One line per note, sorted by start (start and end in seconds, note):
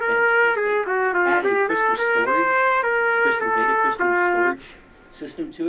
0.00 0.56 A#4
0.56 0.85 G#4
0.86 1.14 F#4
1.14 1.42 F4
1.43 1.68 G4
1.68 1.97 A4
1.97 2.26 A#4
2.26 2.83 C5
2.83 3.40 A#4
3.40 3.97 A4
3.99 4.56 F4